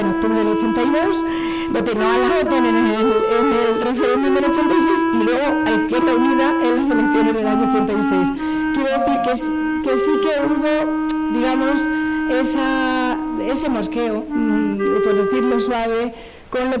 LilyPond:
\new Staff \with { instrumentName = "clarinet" } { \time 4/4 \tempo 4 = 122 e'1 | fis'4 e'4 a'2 | gis'8 fis'8 e'2 dis'4 | e'2 d'4 c'4 |
cis'4 dis'4 ais4 dis'4 | g'4 dis'2.~ | dis'1~ | dis'4 d'4 g'2 | }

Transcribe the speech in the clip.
en octubre del 82, voté no a la OTAN en el, en el referéndum del 86 y luego a Izquierda Unida en las elecciones del año 86. Quiero decir que, que sí que hubo, digamos, esa, ese mosqueo, mm, por decirlo suave, con lo